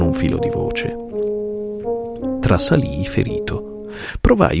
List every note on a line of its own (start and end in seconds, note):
0.00 0.36 C4
0.36 1.10 A#3
1.10 1.84 G#3
1.84 2.21 A#3
2.21 2.55 C4
2.55 3.26 C#4
3.26 4.00 G#3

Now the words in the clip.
un filo di voce. Trasalii ferito. Provai